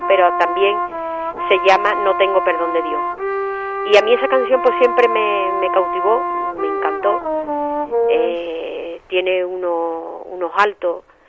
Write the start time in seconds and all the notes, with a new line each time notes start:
0.00 F4
0.90 E4
1.36 F4
3.17 G4
4.52 F4
6.57 G4
7.02 F4
7.22 D#4
7.45 D4
7.88 A#3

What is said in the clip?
pero también se llama No tengo perdón de Dios. Y a mí esa canción pues siempre me, cautivó, me encantó. Eh, tiene unos altos